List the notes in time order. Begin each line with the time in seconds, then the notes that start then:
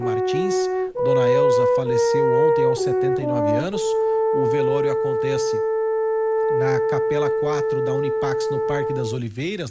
0.00 F#4
0.95 B4
1.85 A#4
2.77 F#4
3.21 D4
3.71 A4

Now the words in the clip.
Martins. Dona Elza faleceu ontem aos 79 anos. O velório acontece na Capela 4 da Unipax no Parque das Oliveiras,